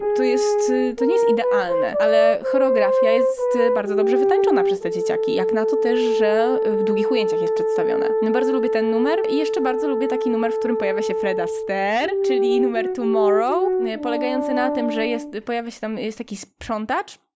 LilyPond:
\new Staff \with { instrumentName = "horn" } { \time 4/4 \tempo 4 = 125 gis'2 ais'4 b'8 c''8 | d''4 c''2 b'4 | g'2 a'2~ | a'1~ |
a'1~ | a'1~ | a'4 g'4. fis'8 g'4 | fis'4 d'2. | }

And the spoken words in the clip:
to jest, y, to nie jest idealne, ale choreografia jest y, bardzo dobrze wytańczona przez te dzieciaki, jak na to też, że w długich ujęciach jest przedstawione. No bardzo lubię ten numer i jeszcze bardzo lubię taki numer, w którym pojawia się Fred Astaire, czyli numer Tomorrow, y, polegający na tym, że jest, pojawia się tam, jest taki sprzątacz,